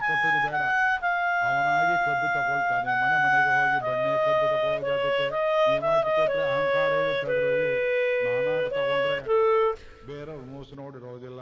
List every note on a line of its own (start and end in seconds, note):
0.00 0.49 G#5
0.51 1.00 F#5
1.00 2.85 F5
2.85 3.81 F#5
3.81 4.79 D#5
4.81 5.30 C#5
5.30 5.79 D#5
5.80 6.03 E5
6.03 6.27 D#5
6.27 7.26 C#5
7.26 8.71 B4
8.71 9.20 C#5
9.25 9.75 A4